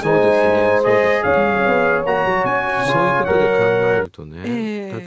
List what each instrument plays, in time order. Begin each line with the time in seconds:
0.00 tuba G#3, trombone D#4, horn C5, trumpet G#5
0.83 trombone G#4, trumpet D#5
1.22 tuba C#4, horn C#5, trumpet F5
1.66 tuba B3
2.05 tuba A#3, trombone F#4, trumpet A#5
2.25 tuba F#3
2.45 tuba C#4, trumpet G#5
2.84 tuba C#3, trombone F4
3.24 tuba F#3, trombone A#4, trumpet F#5